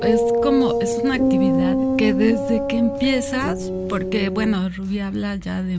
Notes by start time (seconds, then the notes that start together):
0.00 A#3
1.17 C4
2.28 C#4
3.42 F#3